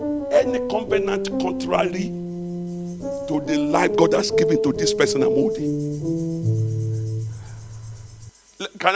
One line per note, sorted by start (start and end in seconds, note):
0.00 0.19 D4
0.19 0.40 C#4
0.43 0.86 B3
0.88 1.30 G3
1.30 1.71 C4
1.71 2.99 F3
3.02 3.44 C#4
3.46 3.86 D4
3.86 4.29 G#3
4.30 4.73 A3
4.75 5.17 G#3
5.17 5.58 A3
5.58 6.01 D3
6.02 6.42 E3
6.42 7.28 A2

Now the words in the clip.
Any covenant contrary to the life God has given to this person, I'm holding. Can